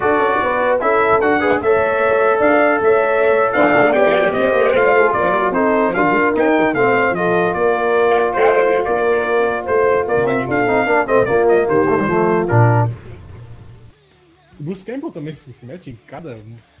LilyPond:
<<
  \new Staff \with { instrumentName = "trumpet" } { \time 4/4 \tempo 4 = 149 d''2 e''4 fis''4 | e''2 f''4 e''4~ | e''8. f''4 g''4 dis''4 f''16~ | f''8. d''4 c''4 f''4 g''16~ |
g''8. f''4 dis''4 d''4~ d''16~ | d''8. c''4~ c''16 d''2 | c''4 d''8 e''8 f''4. dis''8 | d''8 dis''8 c''2 ais'4 | }
  \new Staff \with { instrumentName = "horn" } { \time 4/4 a'4 b'4 a'4. b'8 | cis''2 d''4 cis''4~ | cis''8. d''2 c''4~ c''16~ | c''8. ais'4 a'4 ais'4~ ais'16~ |
ais'8. c''4 a'4 ais'4~ ais'16~ | ais'8. c''4~ c''16 ais'2 | c''4 ais'4 a'4 ais'8 c''8 | f'4 g'4 f'2 | }
  \new Staff \with { instrumentName = "trombone" } { \time 4/4 fis'2 e'4 fis'8 gis'8 | a'1~ | a'4.~ a'16 g'2 f'16~ | f'4.~ f'16 dis'4 f'4 dis'16~ |
dis'8. c'4 f'2~ f'16~ | f'1~ | f'2~ f'8 dis'8 d'8 c'8 | ais4. a16 g16 a4 d'4 | }
  \new Staff \with { instrumentName = "tuba" } { \time 4/4 d'8 cis'8 b4 cis'4 d'4 | a2 d'4 a4~ | a8. d'4 b4 c'8 ais8 a16~ | a8. ais4 c'4 d'4 dis'16~ |
dis'8. a4 f4 ais4~ ais16~ | ais8. a4~ a16 ais2 | a4 ais8 c'8 d'8 c'8 ais8 a8 | ais4 dis4 f4 ais,4 | }
>>